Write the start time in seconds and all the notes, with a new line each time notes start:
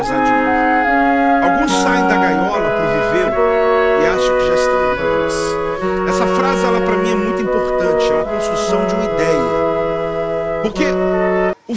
0.00 C4 D#4 G#4 G#5
0.44 F#5
0.83 C#4 F5
1.67 F#3 A#4 F#5
2.50 G#3 G#4 B4 E5
3.31 A#3 F#4 C#5
4.12 B3 B4 D#5
4.95 E3 G#4 C#5
5.78 F#3 F#4 A#4
7.43 B3 B4 D#5
7.83 A#3
8.24 G#3 G#4 E5
8.66 F#3
9.07 E3
10.73 F#3 F#4 D#5
11.11 A4